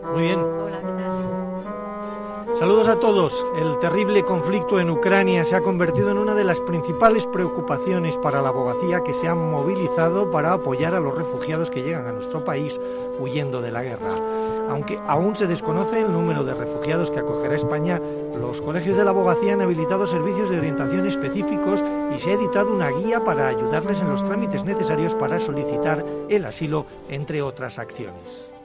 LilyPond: \new Staff \with { instrumentName = "bassoon" } { \time 4/4 \tempo 4 = 73 e4 fis4 gis4 ais4 | b2 ais4 b4~ | b1~ | b1~ |
b4 a4 gis4 a4 | d2. ais4 | b4 cis'4 d'4 b4 | a4 g4 a4 d4 | }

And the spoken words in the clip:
Muy bien. Saludos a todos. El terrible conflicto en Ucrania se ha convertido en una de las principales preocupaciones para la abogacía que se han movilizado para apoyar a los refugiados que llegan a nuestro país huyendo de la guerra. Aunque aún se desconoce el número de refugiados que acogerá España, los colegios de la abogacía han habilitado servicios de orientación específicos y se ha editado una guía para ayudarles en los trámites necesarios para solicitar el asilo, entre otras acciones.